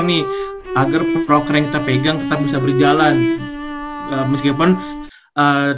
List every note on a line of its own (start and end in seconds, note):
0.00 0.61 G4
0.65 0.84 F#4
0.84 1.26 E4
1.28 2.13 D4
2.13 2.56 C#4
2.56 2.97 F#4
2.97 3.38 E4
3.38 5.08 D4